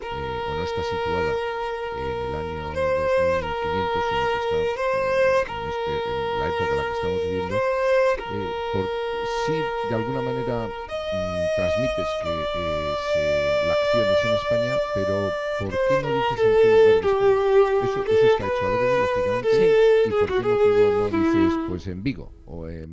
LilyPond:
\new Staff \with { instrumentName = "violin" } { \time 4/4 \tempo 4 = 88 ais'1 | c''4 ais'2 c''4 | ais'2. c''4 | ais'1 |
dis''2 d''2~ | d''2. c''8 ais'8 | a'4 g'4. a'8 b'4~ | b'8 a'4 gis'16 fis'16 gis'4 e'4 | }